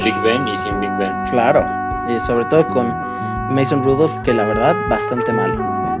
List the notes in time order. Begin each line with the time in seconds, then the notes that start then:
0.00 F#4
4.27 G#4
5.16 A4
5.57 F#4